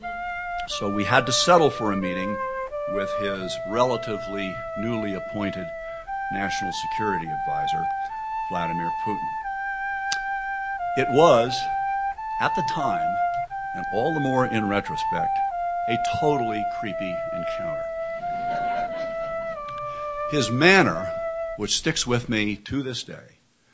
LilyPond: \new Staff \with { instrumentName = "flute" } { \time 4/4 \tempo 4 = 89 f''4 d''2 c''4 | d''4 e''2.~ | e''4 g''4 a''8. g''4~ g''16 | a''2 g''2 |
f''4 g''4 a''4 f''4 | g''2 a''8 g''8 f''4~ | f''4 e''2 f''4 | e''4 d''2 e''4 | }